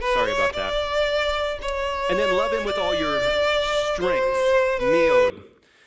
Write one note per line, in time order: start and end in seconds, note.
0.00 0.26 B4
0.26 0.52 C#5
0.52 1.59 D5
1.61 2.66 C#5
2.66 3.99 D5
4.00 4.79 C5
4.79 5.30 B4